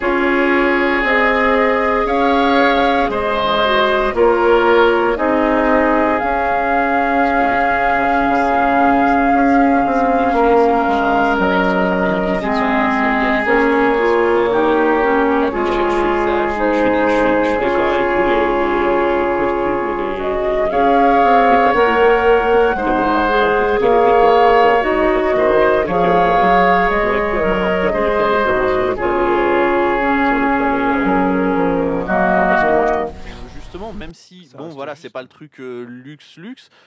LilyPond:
<<
  \new Staff \with { instrumentName = "flute" } { \time 4/4 \tempo 4 = 58 cis''4 dis''4 f''4 dis''4 | cis''4 dis''4 f''2~ | f''2. dis''4~ | dis''4 cis''2. |
c''4 cis''2~ cis''8 dis''8 | f''4 fis''2 f''4 | dis''4 f''4 dis''2 | cis''2 ais'4 dis''4 | }
  \new Staff \with { instrumentName = "oboe" } { \time 4/4 gis'2 cis''4 c''4 | ais'4 gis'2.~ | gis'2 ais'2 | gis'2 g'4 gis'4~ |
gis'1 | cis''2 c''4 cis''4~ | cis''8 c''8 cis''2 c''4 | gis'2. fis'4 | }
  \new Staff \with { instrumentName = "clarinet" } { \time 4/4 f'4 gis'2~ gis'8 fis'8 | f'4 dis'4 cis'2~ | cis'1 | c'4 cis'8 f'8 dis'8 cis'8 f'4 |
dis'4 f'2~ f'8 fis'8 | gis'4 ais'4 dis'8 gis'4. | fis'4 gis'4. ais'8 gis'8 fis'8 | f'4 cis'2 ais4 | }
  \new Staff \with { instrumentName = "bassoon" } { \time 4/4 cis'4 c'4 cis'4 gis4 | ais4 c'4 cis'2 | cis4 cis'8 c'8 ais8 gis8 fis4 | gis4 ais2 gis4~ |
gis4 cis2. | cis'8 c'8 ais4 gis4 ais4 | dis'8 dis8 f8 fis8 gis8 fis8 gis8 gis,8 | cis2 fis8 f8 fis8 dis8 | }
>>